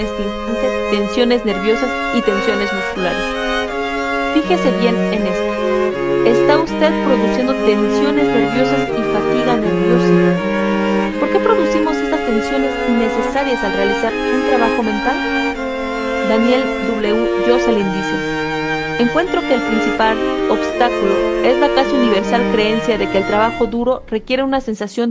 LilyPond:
<<
  \new Staff \with { instrumentName = "violin" } { \time 4/4 \tempo 4 = 81 dis''2 f''4 fis''4 | gis''8 fis''8 f''4 dis''2 | cis''4 dis''2 f''4 | dis''4 cis''2 c''4 |
f''2 g''4 gis''4 | g''4 f''2 d''4 | g''2 f''4 dis''4~ | dis''4 d''4 dis''4 f''4 | }
  \new Staff \with { instrumentName = "violin" } { \time 4/4 c''2 cis''2 | dis''4 cis''2 c''4 | gis'4 ais'4 gis'2 | g'4 gis'4 ais'4 gis'4~ |
gis'2 ais'4 gis'4 | ais'4 c''2 ais'4~ | ais'2~ ais'8 gis'8 g'4 | c''4 ais'2. | }
  \new Staff \with { instrumentName = "viola" } { \time 4/4 gis'2. ais'4 | gis'2 ais'4 gis'8 fis'8 | f'4 dis'4 c'4 cis'8 c'8 | ais4 f'4 dis'2 |
cis'2. dis'4 | cis'4 c'2 f'4 | dis'2 d'4 dis'4 | f'2 dis'2 | }
  \new Staff \with { instrumentName = "cello" } { \time 4/4 gis2 cis'4 c'8 ais8 | c'4 cis'4 fis4 gis4 | cis4 g4 gis4 cis4 | dis4 f4 g4 gis4 |
cis'4 b4 ais4 c'4 | ais4 a2 ais4 | dis2 ais4 c'8 ais8 | a4 ais8 gis8 g8 dis8 ais,4 | }
>>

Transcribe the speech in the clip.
este instante tensiones nerviosas y tensiones musculares. Fíjese bien en esto. Está usted produciendo tensiones nerviosas y fatiga nerviosa. ¿Por qué producimos estas tensiones innecesarias al realizar un trabajo mental? Daniel W. Jocelyn dice, encuentro que el principal obstáculo es la casi universal creencia de que el trabajo duro requiere una sensación